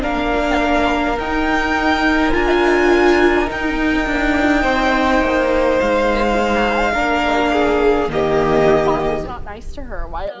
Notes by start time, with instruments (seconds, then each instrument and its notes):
0.00 cello A#3, viola D4, violin A#4 F5
1.17 cello D#4, viola D#4, violin G5
2.31 cello D4, viola F4, violin G#5
3.47 viola D#4, cello D#4, violin G5
4.06 cello D4
4.61 cello C4, violin C5
5.21 cello A#3
5.79 cello G#3, violin F5
6.93 cello A#3, viola D4, violin A#4
7.52 violin G#4
8.08 cello D#3, viola A#3, violin G4 D#5